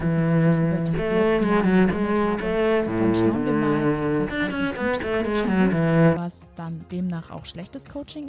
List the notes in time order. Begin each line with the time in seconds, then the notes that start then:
0.00 E3
0.97 A3
1.43 G#3
1.64 F#3
1.91 G#3
2.40 A3
2.86 A2
3.33 D3
4.29 D4
4.50 C#4
4.76 B3
5.02 A3
5.24 G#3
5.47 F#3
5.72 E3